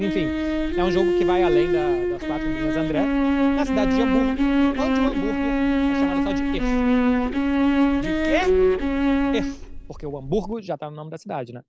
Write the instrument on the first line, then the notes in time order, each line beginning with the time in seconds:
viola
0.00 D#4
0.71 F4
2.21 D#4
2.93 C#4
3.65 C4
4.37 C#4
4.75 C4
5.13 C#4
6.59 B3
7.33 C#4
8.03 D#4
8.41 F#3
8.79 C#4